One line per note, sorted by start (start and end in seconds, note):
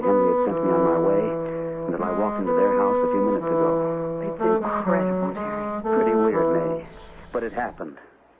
0.00 0.48 B3
0.48 1.93 E3
1.98 2.43 G#3
2.43 3.39 B3
3.39 4.36 E3
4.38 4.59 A3
4.59 4.84 G#3
4.84 5.33 F#3
5.34 5.82 G#3
5.83 6.31 A3
6.31 6.80 E3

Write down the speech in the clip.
Henry had sent me on my way until I walked into their house a few minutes ago. It's incredible, Terry. Pretty weird, May. But it happened.